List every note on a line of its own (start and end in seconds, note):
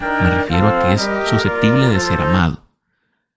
0.00 0.49 D#3
0.00 0.48 D4
0.00 0.49 A#4
0.00 0.46 G5
0.48 0.98 F3
0.48 0.97 C4
0.48 0.97 A4
0.48 0.95 F5
0.95 1.22 G3
0.95 1.43 G4
0.95 1.93 A#4
0.95 1.44 D#5
1.24 1.43 A3
1.43 1.91 A#3
1.43 2.16 F4
1.43 1.93 D5
1.93 2.40 F3
1.93 2.40 A4
1.93 2.40 C5
2.16 2.40 D#4